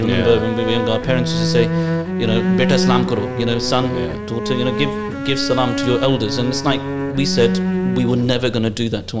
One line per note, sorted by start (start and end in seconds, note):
0.00 1.02 B3
1.04 2.05 E3
2.05 3.06 F#3
3.06 4.08 B2
4.11 5.12 G#3
5.12 6.12 C#4
6.12 7.14 C#3
7.16 8.17 F#3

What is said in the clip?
remember Yeah. when we were younger, our parents used to say, you know, beta salam karo, you know, son, Yeah. daughter, you know, give give salam to your elders. And it's like we said, we were never going to do that to